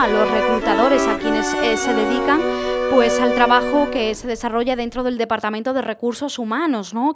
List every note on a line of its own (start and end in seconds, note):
0.00 0.59 B3
0.00 0.59 F#4
0.00 0.60 B4
0.00 0.59 D5
0.59 1.18 C#4
0.59 1.18 E4
0.59 0.89 A4
0.59 1.20 E5
0.89 1.19 G4
1.19 1.78 D4
1.19 1.76 D4
1.19 4.14 F#4
1.19 2.37 F#5
1.76 2.35 A#3
1.76 2.36 C#4
2.36 4.12 B3
2.36 4.13 B3
2.36 4.13 D5